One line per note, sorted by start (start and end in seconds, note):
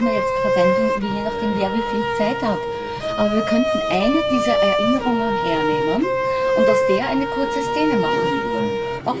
0.00 1.00 C5
1.00 3.00 A#4
3.00 4.00 D#5
4.00 4.99 D5
4.99 5.99 A#4
6.02 7.00 C5
7.00 9.00 A#4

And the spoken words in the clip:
mir jetzt gerade ein, wie, wie je nachdem, wer wie viel Zeit hat. Aber wir könnten eine dieser Erinnerungen hernehmen und aus der eine kurze Szene machen. Auch